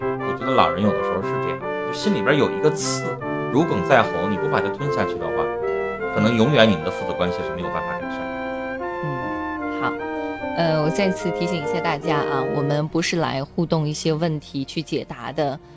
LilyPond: <<
  \new Staff \with { instrumentName = "trumpet" } { \time 4/4 \tempo 4 = 150 c''8 d''8 e''4 d''4 c''4 | d''4 b'2 e''4 | d''4 c''4 d''4 ais'4 | c''4 d''4 e''4 f''4 |
g''2. a''4 | g''2 a''2 | f''4 g''2. | f''2 dis''2 | }
  \new Staff \with { instrumentName = "horn" } { \time 4/4 g'4 c''4 b'4 g'4 | a'4 g'2. | fis'4 g'4 a'4 g'4 | f'2 g'4 a'4 |
d''4 c''2.~ | c''1 | ais'2 d''4 g'4 | c''4 ais'8 gis'8 g'2 | }
  \new Staff \with { instrumentName = "trombone" } { \time 4/4 e'8 f'8 g'4. f'8 e'4 | d'2. c'8 b8 | a4 e'4 d'2 | c'4 ais2 c'4 |
f'4 e'8 d'8 e'4 f'4 | e'2 f'2~ | f'4 dis'4 d'4 dis'4~ | dis'4 d'4 ais2 | }
  \new Staff \with { instrumentName = "tuba" } { \time 4/4 c4 c'4 g4 c4 | fis4 g2 c4 | d4 e4 fis4 g4 | a4 ais4 g4 a4 |
ais2 a8 g8 f4 | c'2 f'4 dis'4 | d'4 dis'8 d'8 c'8 b8 c'8 ais8 | gis4 ais4 dis2 | }
>>